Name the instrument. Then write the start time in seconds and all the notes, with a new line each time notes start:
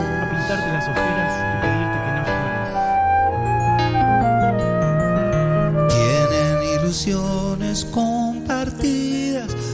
flute
0.00 G#5
2.73 G5
3.29 G#5
3.93 G5
4.22 F5
4.51 D#5
5.72 D5